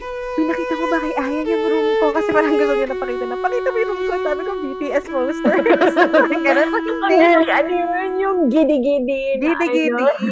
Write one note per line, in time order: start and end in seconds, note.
0.00 1.44 B4
1.44 2.15 A4
2.15 2.87 G#4
2.88 5.05 F#4
5.06 8.67 E4